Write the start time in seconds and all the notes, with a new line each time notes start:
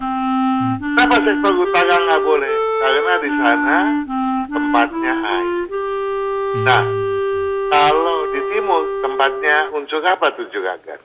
0.00 C4
0.79 D4
1.61 G4
2.44 A4
3.25 D4
4.05 C4
4.48 D4
4.89 E4
5.26 F4
5.68 G4